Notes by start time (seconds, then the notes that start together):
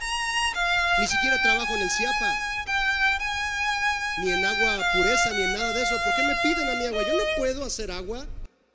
0.00 A#5
0.54 F5
1.09 G5
1.59 G#5
2.66 G5
3.19 G#5
4.25 G5
4.79 F5
5.30 F#5
5.58 F5
6.93 D#5